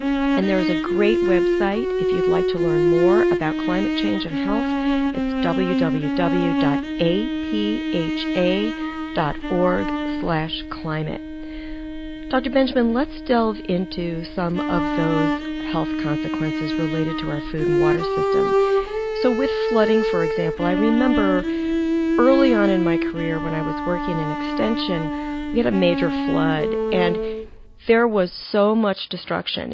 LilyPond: \new Staff \with { instrumentName = "viola" } { \time 4/4 \tempo 4 = 70 cis'8 dis'8 f'4 fis'4 f'4 | dis'4 cis'4 c'4 cis'4 | dis'2. d'4 | dis'1~ |
dis'4 d'4 dis'2~ | dis'8 f'8 g'4 a'2 | d'4 e'2 d'4~ | d'2 cis'4 a4 | }